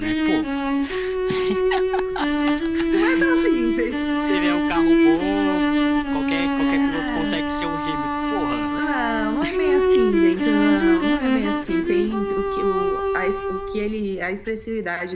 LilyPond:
\new Staff \with { instrumentName = "viola" } { \time 4/4 \tempo 4 = 139 dis'4 cis'4 fis'2~ | fis'4 d'4 e'2~ | e'4 d'2 e'4 | d'2 cis'2 |
d'1~ | d'2 fis'4. e'8 | d'4 e'8 d'8 c'8 d'8 e'8 f'8 | g'1 | }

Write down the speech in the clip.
né? Pô. Não é tão simples. Se tiver um carro bom, Qualquer, qualquer piloto consegue ser o Hamilton, porra. Não, não é bem assim, gente. Não, não é bem assim. Tem o que, o, a, o que ele. A expressividade